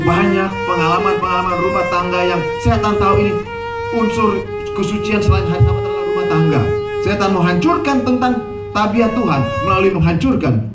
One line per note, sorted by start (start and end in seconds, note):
0.00 0.47 F4
0.50 0.98 A#4
0.98 1.22 G#4
1.24 1.49 A#4
1.49 1.98 C5
1.99 2.73 A#4
2.73 3.45 G#4
3.45 4.44 A#4
4.44 8.91 G#4
8.94 9.93 C#5